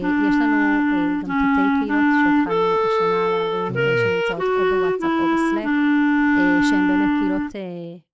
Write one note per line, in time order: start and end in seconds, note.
0.01 1.26 D4
1.26 1.87 C#4
1.87 2.47 D4
2.47 3.72 A4
3.74 4.37 A#4
4.37 4.98 F#4
4.98 5.61 E4
5.62 7.49 D4